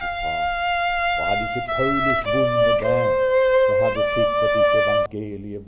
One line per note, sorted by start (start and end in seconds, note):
0.00 1.67 F5
1.67 2.24 E5
2.24 2.81 D5
2.83 3.95 C5
3.95 5.06 D5